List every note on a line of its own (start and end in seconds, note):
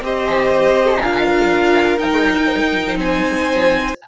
0.00 0.98 C4
0.00 1.01 G4
0.00 1.00 C5
0.00 1.02 D#5
1.00 1.97 D4
1.00 1.98 F4
1.00 2.97 A#4
1.00 1.98 F5
1.97 2.95 D#4
1.97 3.95 D#4
1.97 2.97 G5
2.95 3.94 C4
2.95 3.95 C5
2.95 3.95 G#5